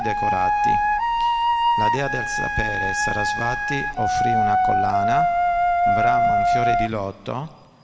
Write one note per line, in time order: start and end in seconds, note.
0.00 0.98 G#5
0.98 1.95 A#5
1.95 3.92 G#5
3.94 4.91 F#5
4.91 6.88 F5